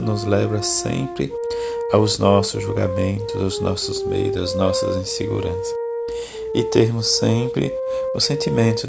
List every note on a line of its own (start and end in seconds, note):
0.01 1.27 F4
1.29 2.18 A#4
2.18 2.50 A4
2.52 2.82 A#4
2.82 3.14 C5
3.16 3.47 A#4
3.47 3.79 G#4
3.79 4.41 G4
4.41 5.03 C5
5.03 6.29 A#4
6.30 6.94 A4
6.95 7.58 A#4
7.61 8.21 C5
8.21 8.84 A#4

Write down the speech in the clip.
nos leva sempre aos nossos julgamentos, aos nossos medos, às nossas inseguranças. E termos sempre o sentimento